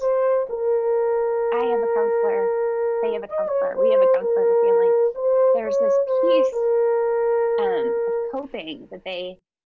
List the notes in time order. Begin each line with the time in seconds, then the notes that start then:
0.00 C5
0.49 A#4
3.29 D#5
3.48 C#5
3.74 C5
4.21 A#4
5.15 C5
5.63 C#5
6.06 C5
6.52 A#4